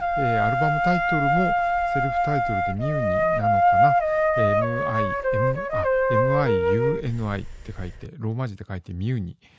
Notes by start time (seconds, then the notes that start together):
0.00 F5
2.79 D#5
3.40 F5
4.00 D#5
4.61 C#5
5.23 C5
5.54 C#5
5.69 D#5
5.83 C5
6.43 A#4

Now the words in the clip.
えー、アルバムタイトルもセルフタイトルでミューニなのかな、え、MI、M、あ、MIUNI って書いて、ローマ字で書いてミューニ